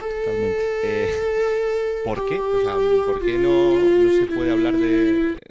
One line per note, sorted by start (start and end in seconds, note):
0.00 2.14 A4
2.15 3.20 G4
3.20 4.27 F4
4.28 5.35 E4